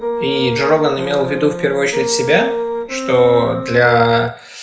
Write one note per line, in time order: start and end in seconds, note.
0.00 0.95 A#3
0.96 1.90 F3
1.90 2.86 A#3
2.87 3.82 C4
3.82 4.28 A#3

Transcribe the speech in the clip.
и Джо Роган имел в виду в первую очередь себя, что для